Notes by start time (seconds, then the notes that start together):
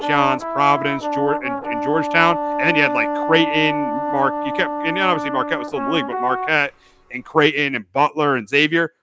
0.00 D4
0.39 E4
1.01 D4
1.41 C#4
1.63 D4
5.72 C#4
6.11 F#4